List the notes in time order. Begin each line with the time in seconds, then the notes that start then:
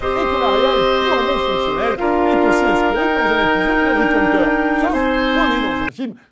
0.00 C4 G4 C5 D#5
1.96 D4 F4 A#4 F5
2.94 D#4 G5
3.94 D4
4.92 C4 C5 G#5